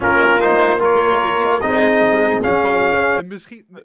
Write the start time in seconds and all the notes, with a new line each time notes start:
0.00 A#3 C#4 F4 A#4
0.40 D#4 C5
0.79 F4 A#4 C#5
1.60 C4 D#4 G#4 D#5
2.43 C#4 F5